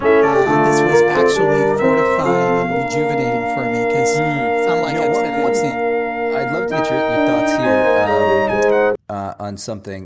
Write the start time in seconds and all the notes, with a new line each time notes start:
0.00 A3 C#4 E4 E5
0.22 A4 D5
0.34 G4
0.45 D3 A3 F4
0.88 A#3
1.12 A3 C4
1.34 G3 D4 A#4
1.78 C4 E5
2.23 F3 A4 F5
2.68 A#3 D4 A#4
6.70 D#4 G5
7.14 D4
7.61 C4 C5 G#5
7.84 A#3
8.05 G#3 C#5 A#5
8.26 G3
8.48 G#3 C5 G#5
8.71 F#5